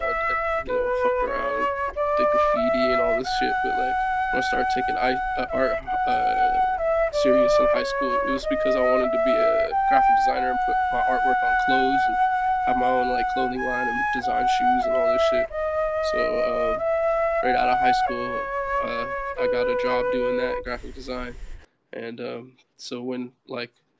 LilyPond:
\new Staff \with { instrumentName = "flute" } { \time 4/4 \tempo 4 = 93 e''4 b'4 cis''4 d''4 | e''4 fis''2.~ | fis''8 e''8 fis''4. e''8 d''4 | cis''4 dis''4 e''4 g''4 |
fis''1~ | fis''4 gis''4 fis''4 e''4 | dis''2 e''4 fis''4 | cis''2 b'2 | }